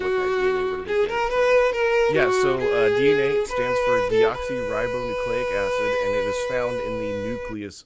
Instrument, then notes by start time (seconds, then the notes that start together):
violin
0.00 F#4
0.87 G#4
1.08 A#4
1.30 B4
1.72 A#4
2.14 F#4
2.60 G#4
3.49 B4
4.10 A4
4.34 B4